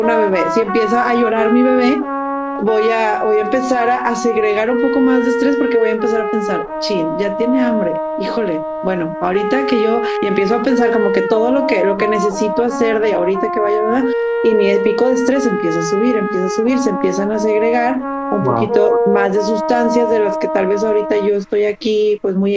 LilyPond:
\new Staff \with { instrumentName = "trombone" } { \time 4/4 \tempo 4 = 90 dis'8 e'8 fis'4 gis'4 cis'4 | fis'2. ais'4~ | ais'4 gis'4 dis'2~ | dis'2 gis'2 |
ais'4 dis'4 f'8 dis'8 cis'8 dis'8 | f'4 ais'2 gis'4~ | gis'4 cis'4 dis'4 cis'4 | ais4 dis'2. | }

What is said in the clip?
una bebé, si empieza a llorar mi bebé, voy a, voy a empezar a, segregar un poco más de estrés porque voy a empezar a pensar, chin, ya tiene hambre, híjole, bueno, ahorita que yo, y empiezo a pensar como que todo lo que, lo que necesito hacer de ahorita que vaya, ¿verdad? y mi pico de estrés empieza a subir, empieza a subir, se empiezan a segregar un poquito más de sustancias de las que tal vez ahorita yo estoy aquí pues muy